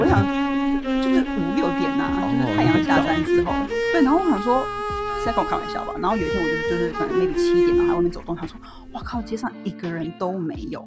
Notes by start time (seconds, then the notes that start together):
0.00 C#4
0.83 C4
1.25 C#4
2.46 D#4
2.85 C#4
3.04 D#4
3.25 F4
3.46 C#4
3.70 A#4
4.07 G#4
6.10 A#4
6.93 G#4
7.10 F#4
7.34 F4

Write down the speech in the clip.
我想就是五六点呐、啊，就是太阳下山之后。对，然后我想说是在跟我开玩笑吧。然后有一天我就是就是可能 maybe 七点，然后在外面走动，他说 哇靠，街上一个人都没有。